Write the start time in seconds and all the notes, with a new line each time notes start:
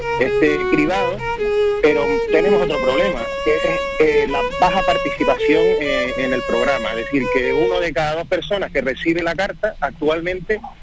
0.00 A#4
0.24 G#4
0.45 F#4
0.91 B4
1.18 A#4
1.38 G#4
1.84 A#4
2.27 G#4
2.70 C5
3.16 C#5
4.05 A4
4.29 B4
4.50 C#5
5.18 B4
5.38 A4
5.84 D5
6.06 C#5
7.19 B4
7.42 A#4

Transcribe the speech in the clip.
este cribado pero tenemos otro problema, que es eh, la baja participación eh, en el programa. Es decir, que uno de cada dos personas que recibe la carta actualmente